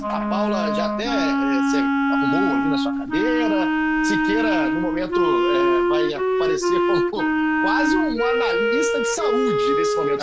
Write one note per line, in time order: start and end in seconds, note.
0.00 1.02 G#3
1.04 3.07 C#4
3.07 5.09 D#4
5.09 6.11 F4
6.14 6.59 F#4
6.59 7.10 F4
7.16 8.15 D#4
8.15 9.17 A#4
9.17 10.19 G#4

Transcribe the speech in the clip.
A Paula já até é, se arrumou ali na sua cadeira. Siqueira, no momento, é, vai aparecer como quase um analista de saúde nesse momento.